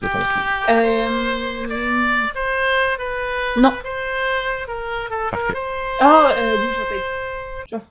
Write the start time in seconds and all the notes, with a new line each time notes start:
0.02 G4
0.82 C5
1.69 D5
2.34 C5
2.98 B4
3.83 C5
4.67 A#4
5.10 A4
5.33 A#4
5.53 C5